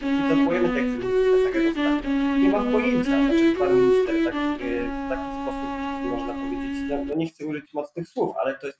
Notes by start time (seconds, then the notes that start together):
0.01 C#4
0.49 B3
1.01 F#4
1.53 E4
1.75 D4
2.03 C#4
2.54 B3
3.04 C#4
3.29 E4
3.55 F#4
4.08 E4
4.32 D4
4.59 C#4